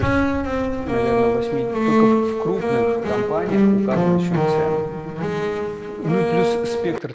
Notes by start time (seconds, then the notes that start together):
0.01 C#4
0.44 C4
0.87 A#3
1.73 A3
2.60 A#3
3.04 G#3
3.49 G3
3.94 F3
4.35 D#3
5.21 G#3
6.08 A#3